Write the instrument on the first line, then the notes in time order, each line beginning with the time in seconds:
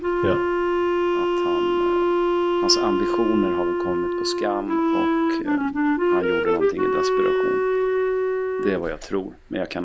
clarinet
0.00 F4
4.66 E4
5.43 D4
5.56 C#4
5.72 D4
5.97 F4
6.21 A#4
6.44 A4
6.59 G4
6.75 F#4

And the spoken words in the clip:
Ja. Att han, eh, hans ambitioner har väl kommit på skam och eh, han gjorde någonting i desperation. Det är vad jag tror, men jag kan